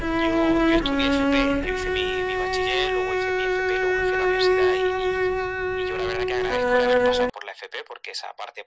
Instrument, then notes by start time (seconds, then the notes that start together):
cello
0.00 E4
0.81 C#4
1.63 F#4
6.49 B3